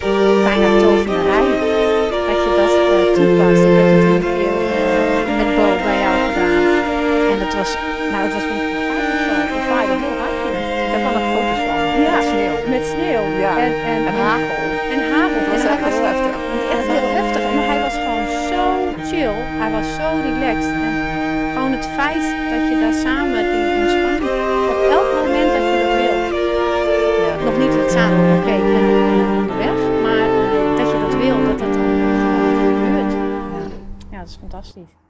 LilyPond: <<
  \new Staff \with { instrumentName = "violin" } { \time 4/4 \tempo 4 = 57 d''4 dis''4 d''4 c''4 | f''2. g''4~ | g''2 f''2 | g''1 |
f''2 g''2~ | g''2 f''4 dis''4 | f''4 d''4 c''4 ais'4 | a'2 g'2 | }
  \new Staff \with { instrumentName = "violin" } { \time 4/4 ais'8 a'8 g'8 a'8 ais'4 a'4 | c''4 ais'2.~ | ais'4 c''2 ais'4~ | ais'2. c''4~ |
c''4 ais'2.~ | ais'2. c''4~ | c''4 ais'8 a'8 g'2~ | g'4 fis'4 d'2 | }
  \new Staff \with { instrumentName = "viola" } { \time 4/4 g'8 f'8 dis'4 f'2~ | f'8 dis'8 d'8 dis'8 f'8 d'8 dis'4~ | dis'2. d'4 | dis'1~ |
dis'4 d'4 dis'2~ | dis'2 f'4 g'4 | f'2 dis'4 d'4 | dis'4 d'8 c'8 ais2 | }
  \new Staff \with { instrumentName = "cello" } { \time 4/4 g4 c'4 ais4 f4 | a4 ais8 c'8 d'8 ais8 dis'4~ | dis'8 d'8 c'8 ais8 gis4 ais4 | dis2 dis'8 d'8 c'8 ais8 |
gis4 ais4 dis2~ | dis4 dis'4 d'4 c'8 ais8 | a4 ais4 dis8 f8 g4 | c4 d4 g2 | }
>>